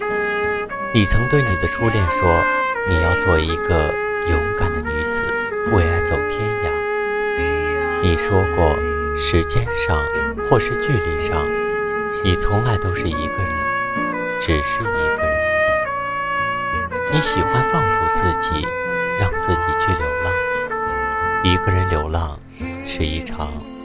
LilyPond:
\new Staff \with { instrumentName = "trumpet" } { \time 4/4 \tempo 4 = 87 gis'4 cis''2 c''4 | ais'4 gis'2 ais'4 | gis'1~ | gis'2 ais'4 gis'4~ |
gis'2. cis''4~ | cis''8 b'8 cis''8 ais'8 dis''4 cis''4~ | cis''8 b'8 a'2 b'4 | a'4 b'4 a'2 | }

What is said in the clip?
你曾对你的初恋说：“你要做一个勇敢的女子，为爱走天涯。”你说过，时间上或是距离上，你从来都是一个人，只是一个人。你喜欢放逐自己。让自己去流浪，一个人流浪是一场